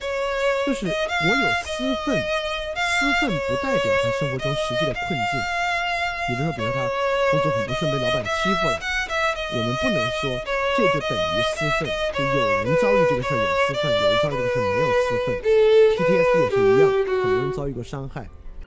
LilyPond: \new Staff \with { instrumentName = "violin" } { \time 4/4 \tempo 4 = 109 cis''4. dis''8 f''4 dis''4~ | dis''4 f''4 cis''2 | dis''4 f''2. | cis''2 dis''4 e''4 |
fis''8 e''8 dis''2 cis''4 | dis''4 e''8 dis''8 cis''4 b'4 | cis''4 d''4 b'2 | a'4 b'4 g'4 fis'4 | }